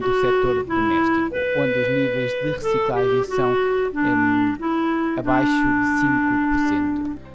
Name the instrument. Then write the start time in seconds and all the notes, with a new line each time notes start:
clarinet
0.00 F#4
0.66 E4
1.30 B4
2.61 A4
2.93 G4
3.27 F#4
3.92 D4
4.58 E4
5.21 D4